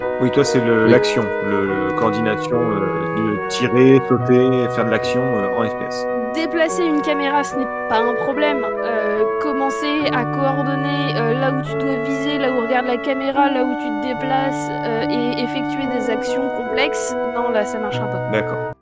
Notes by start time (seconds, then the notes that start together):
0.00 B3 D#4 F#4 B4
0.44 A#3
0.83 G#3 G#4
1.24 A#4
1.66 D#3 F#4 B4
2.51 E3 G#4 C#5
3.30 F#3 F#4 A#4
4.16 B2 B4 D#5
5.03 B3
6.64 F#3 A#4 C#5
7.50 B3 B4 D5
7.92 A3
8.31 G#3 E4 E5
8.76 D5
9.16 A3 A4 C#5
9.98 D3 F#4 D5
11.65 A3 C#4 E5
13.33 D4 F#5
14.15 D3
14.98 D4
15.82 C4 B4
16.24 B3 D#4
16.64 A3 E4
17.08 B3
17.91 B2 D#4
18.31 A4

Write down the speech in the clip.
Oui, toi, c'est l'action, le, coordination euh, de tirer, sauter, faire de l'action euh, en FPS. Déplacer une caméra, ce n'est pas un problème. Euh, commencer à coordonner euh, là où tu dois viser, là où regarde la caméra, là où tu te déplaces euh, et effectuer des actions complexes, non, là, ça marchera pas. D'accord.